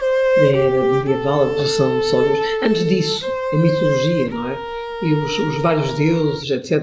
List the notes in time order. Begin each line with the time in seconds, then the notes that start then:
0.00 C5
0.53 G4
1.06 A4
3.21 C5
4.30 A#4